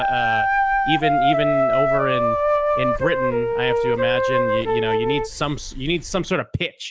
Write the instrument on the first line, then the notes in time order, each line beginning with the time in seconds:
flute
0.00 G5
1.00 F5
1.32 E5
1.98 D5
2.99 C5
3.31 A#4
3.97 C5
4.64 A4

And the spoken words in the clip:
uh, uh, even even over in in Britain, I have to imagine you you know you need some you need some sort of pitch.